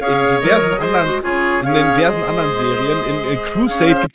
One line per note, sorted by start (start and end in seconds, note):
0.00 0.41 C#4
0.00 0.42 G#4
0.00 0.81 C#5
0.00 0.39 F5
0.39 0.81 F#3
0.39 0.78 A#4
0.39 1.21 D#5
0.78 1.22 G#3
0.78 0.98 G#4
0.78 1.21 C5
1.04 1.21 F#4
1.21 1.64 C#3
1.21 1.62 F4
1.21 1.64 G#4
1.21 1.62 C#5
1.62 2.05 C#4
1.62 4.07 G#4
1.62 2.02 C#5
1.62 2.03 F5
2.02 3.68 G#3
2.02 3.65 C5
2.02 3.65 D#5
3.65 4.07 C#4
3.65 3.88 C#5
3.65 4.06 F5
3.88 4.07 C5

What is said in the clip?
in diversen anderen, in den diversen anderen Serien. In, in Crusade gibt